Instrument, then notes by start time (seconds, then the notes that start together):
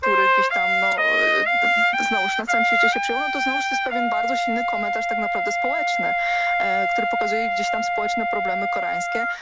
trumpet
0.02 C5
0.50 F5
0.97 D#5
1.46 F5
1.93 G5
2.47 F5
2.92 G5
3.90 F5